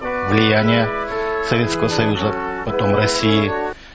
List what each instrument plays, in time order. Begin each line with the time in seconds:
0.00 tuba B3, trombone F#4, trumpet B4, oboe D5
0.29 tuba A3
0.53 tuba G#3, trombone E4, oboe E5
0.81 oboe D5
1.06 tuba A3, trumpet A4, oboe C#5
1.61 tuba E3, trumpet G#4, oboe B4
1.87 trombone D4
2.13 tuba F#3, trombone C#4, trumpet F#4, oboe A4
2.66 tuba G#3, trombone B3, trumpet E4, oboe B4
3.18 tuba A3, trombone C#4, oboe C#5
3.46 trombone D4, trumpet F#4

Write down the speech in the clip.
влияния Советского Союза, потом России,